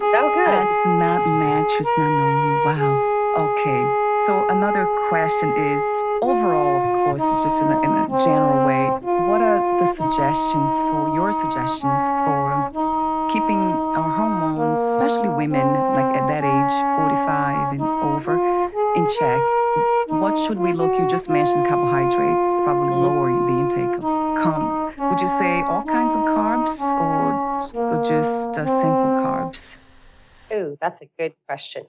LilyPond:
\new Staff \with { instrumentName = "saxophone" } { \time 4/4 \tempo 4 = 65 gis'2 ais'4 gis'4~ | gis'2~ gis'8. f'4 dis'16~ | dis'8. c'4 f'4 dis'4~ dis'16~ | dis'8. cis'4 dis'2 ais16~ |
ais8. c'4 cis'4. dis'8 f'16~ | f'16 gis'8 ais'4 dis'8 f'16 fis'8 f'4~ | f'2 dis'4 cis'4 | dis'4 cis'4 ais4 c'4 | }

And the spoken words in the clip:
Oh, good. That's not natural. It's not normal. Wow. Okay. So another question is overall, of course, just in a, in a general way, what are the suggestions for your suggestions for keeping our hormones, especially women, like at that age, 45 and over, in check? What should we look? You just mentioned carbohydrates, probably mm-hmm. lowering the intake of com. Would you say all kinds of carbs or, or just uh, simple carbs? Oh, that's a good question.